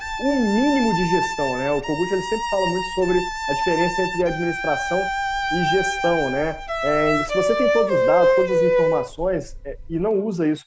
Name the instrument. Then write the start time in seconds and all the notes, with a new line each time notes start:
violin
0.00 A5
1.82 A#5
3.01 A5
4.26 G5
6.67 E5
7.29 D5
7.88 C5
8.47 B4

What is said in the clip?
um mínimo de gestão, né? O Kogut ele sempre fala muito sobre a diferença entre administração e gestão, né? É, se você tem todos os dados, todas as informações é, e não usa isso